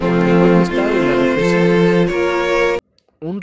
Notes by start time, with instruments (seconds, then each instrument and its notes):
0.00 cello F3, viola A3, violin C4 F4
0.68 cello A3, viola C4, violin F4 C5
1.37 cello F3, viola F4, violin A4
2.07 cello A#3, violin A#4 C#5